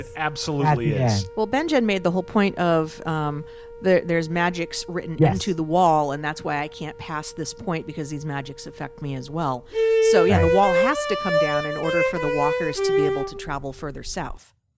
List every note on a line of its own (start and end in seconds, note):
0.00 9.70 A#4
9.73 10.33 A4
10.34 10.61 B4
10.61 10.92 C5
10.92 11.83 D5
11.83 12.13 C5
12.13 12.74 B4
12.75 13.36 G4